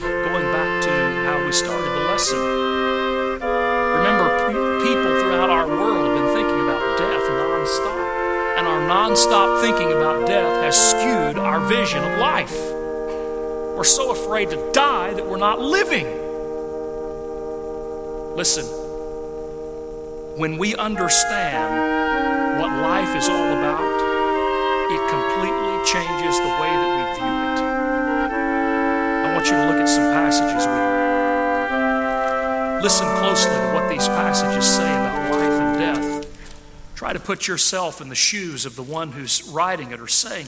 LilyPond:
<<
  \new Staff \with { instrumentName = "flute" } { \time 4/4 \tempo 4 = 53 c''4. d''8 dis''4 f''4 | dis''4 d''4 c''2 | d''8 dis''8 f''4 d''4 dis''4~ | dis''1~ |
dis''2~ dis''8 f''8 g''4 | gis''4 ais''2 a''4 | g''2 f''2 | e''4 d''8 c''8 b'4 a'4 | }
  \new Staff \with { instrumentName = "oboe" } { \time 4/4 a'4. b'8 c''4 d''4 | c''4 ais'2 a'4 | ais'4 c''4 ais'8 gis'8 g'4~ | g'1~ |
g'2~ g'8 gis'8 ais'4 | c''4 ais'8 c''8 cis''8 c''4.~ | c''8. ais'16 a'2 g'4~ | g'4 a'4 g'2 | }
  \new Staff \with { instrumentName = "clarinet" } { \time 4/4 f'2 g'4 gis'4 | g'4 f'4 g'4 f'4~ | f'2 ais2~ | ais1~ |
ais2. dis'4~ | dis'8 f'8 g'2 f'4 | dis'8 d'8 e'4 d'2 | c'4 a4 b8 c'8 d'4 | }
  \new Staff \with { instrumentName = "bassoon" } { \time 4/4 f2 c'4 b4 | c'4 d'4 e'4 f'4 | ais4. a8 g8 f8 dis4~ | dis1~ |
dis2. dis'8 cis'8 | c'8 d'8 dis'4 e'4 f'4 | c'4 cis'4 d'4 b4 | c'4 fis4 g4 d4 | }
>>